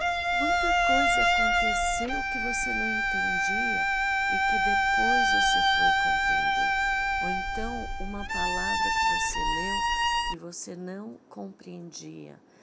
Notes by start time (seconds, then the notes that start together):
0.00 F5
2.08 G5
8.29 A5
9.33 A#5